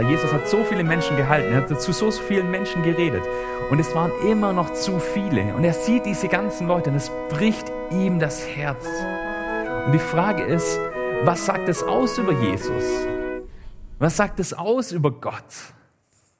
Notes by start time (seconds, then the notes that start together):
0.01 B3 F#4 B4 D#5
0.22 A#3
0.38 G#3 G#4 E5
0.83 A#3 C#4 C#5 F#5
1.24 F#3 F#4 A#4 E5
1.69 B3 B4 D#5
4.17 F#5
4.24 D#4
8.80 E3 E4 G#5
8.97 F#3
9.23 G#3
9.45 A3
9.64 B3 F#5
10.10 D#4
10.48 E3 G#4 E5
10.90 B3 F#4 D#5
11.13 A#3
11.30 E4 E5
11.36 G#3
11.50 F#3 F#4 D#5
11.73 E3 G#4 C#5
12.15 F#3 F#4 A#4
12.39 E4
12.59 B2 D#4 F#4 B4